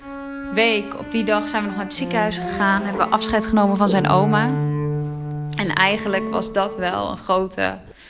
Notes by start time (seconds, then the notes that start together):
0.00 C#4
0.99 D4
1.97 F3
2.45 G3
2.97 A3
3.93 D3
5.92 A3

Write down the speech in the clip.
week, op die dag, zijn we nog naar het ziekenhuis gegaan. Hebben we afscheid genomen van zijn oma. En eigenlijk was dat wel een grote